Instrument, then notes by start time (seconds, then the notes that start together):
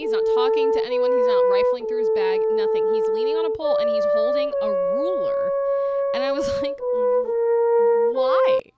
horn
0.00 A4
0.88 B4
1.80 A4
3.61 D5
4.50 C#5
6.79 B4
7.24 A#4
8.14 C5